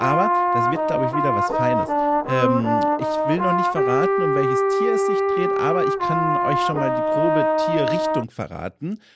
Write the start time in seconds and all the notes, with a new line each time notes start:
0.00 F4
0.75 D#4
1.12 F4
1.51 D#4
1.87 D4
2.25 C4
2.64 D4
2.99 D#4
3.38 F4
3.75 G4
5.99 F4
6.75 D#4